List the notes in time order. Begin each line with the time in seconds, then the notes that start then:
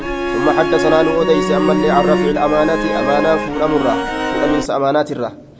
0.00 F4 C#5 G#5
0.06 C#4
1.18 F#3 F#4 A#5
1.79 F4
2.31 G#3 D#4 C5 G#5
3.48 A#3 C#4 A#4 F#5
4.06 C4 D#4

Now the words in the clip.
ثم حدثنا nu odeesse ammallee عن رفع الأمانة amaanaa fudhatamuu irraa fudhatama amaanaa irraa.